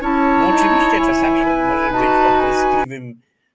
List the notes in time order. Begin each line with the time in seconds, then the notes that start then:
0.00 C#4 E4 C#5 A5
0.49 D#4
0.97 E4 G#5
1.45 B4
1.90 D#4 F#4 A5
2.39 G#5